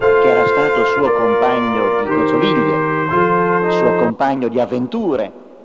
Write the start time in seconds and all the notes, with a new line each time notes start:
0.00 A3 F4 C5 F5
1.04 A#3 A#4 D5
2.05 D#3 G4 C5
3.10 F3 F4 A4
3.62 D#4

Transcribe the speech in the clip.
che era stato suo compagno di gozzoviglie, suo compagno di avventure,